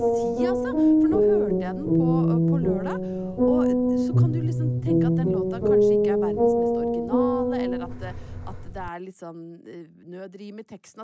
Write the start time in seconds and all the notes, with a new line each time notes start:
0.00 A#3
0.36 B3
0.72 D#4
1.11 G#3
1.48 F#3
1.86 E3
2.63 F#3
3.38 B3
4.12 B2
4.87 E3
5.23 F#3
5.61 G#3
6.36 A#3
7.10 B3